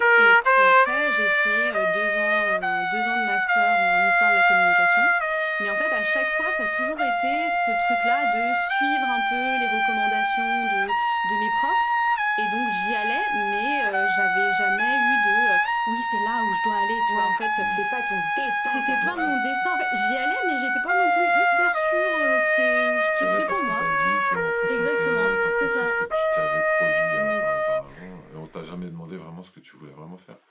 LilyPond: \new Staff \with { instrumentName = "trumpet" } { \time 4/4 \tempo 4 = 69 ais'8 c''8 d''4 dis''4 fis''4 | f''2 dis''2 | f''2 g''2~ | g''8 ais''4. gis''2 |
fis''4 gis''4 ais''2 | gis''2 fis''2 | f''4 dis''2 cis''4 | ais'2 dis''2 | }